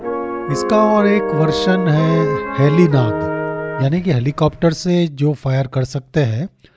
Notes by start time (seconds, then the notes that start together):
0.00 A#3 C#4 F4 C#5
0.46 G#3 C4
0.95 G3 A#3 D#4
1.94 G#3 C4 G#4 C5
2.42 C#4
2.90 D#3 D#4 A#4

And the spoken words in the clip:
इसका और एक वर्शन है हेली नाग यानी कि हेलीकॉप्टर से जो फायर कर सकते हैं।